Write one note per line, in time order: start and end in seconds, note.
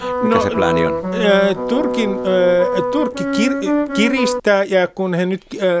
0.00 0.51 B3
0.52 1.02 E3
1.02 1.53 F#3
1.53 2.57 B2
2.57 3.09 B3
3.14 3.64 C#4
3.64 3.87 D4
3.87 4.13 C#4
4.14 4.40 B3